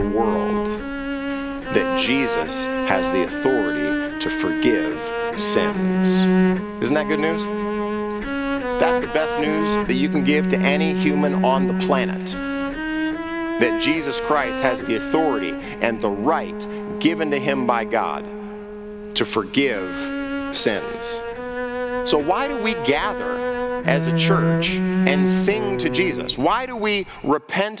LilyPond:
\new Staff \with { instrumentName = "cello" } { \time 4/4 \tempo 4 = 73 gis4 cis'4 c'8 ais8 c'4 | d'4 dis'4 ais8 gis8 fis4 | gis2 cis'8 b8 ais8 gis8 | fis2. cis'8 dis'8 |
e'4 ais8 c'8 cis'4 gis4~ | gis1 | cis'4 ais4 b4 ais4 | b4 e4 fis4 b,4 | }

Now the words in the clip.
world that Jesus has the authority to forgive sins. Isn't that good news? That's the best news that you can give to any human on the planet. That Jesus Christ has the authority and the right given to him by God to forgive sins. So, why do we gather as a church and sing to Jesus? Why do we repent